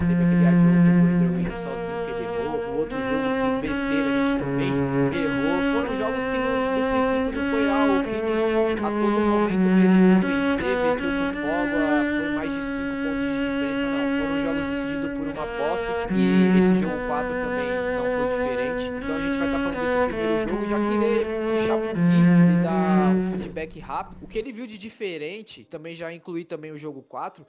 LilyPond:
\new Staff \with { instrumentName = "cello" } { \time 4/4 \tempo 4 = 82 f2 ais2 | c'4 cis'4 cis4 cis'4 | c'2 cis'4 a4 | gis4 fis4 cis'8 b8 cis'8 d'8~ |
d'4 cis'2.~ | cis'4 ais4 fis4 b4~ | b2 cis'4 b8 a8 | gis4 a4 f4 fis4 | }